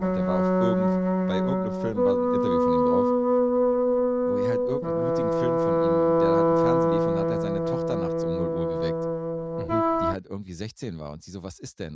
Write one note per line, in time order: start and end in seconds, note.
0.00 1.93 F#3
1.93 4.81 B3
4.81 9.65 E3
9.67 10.14 E4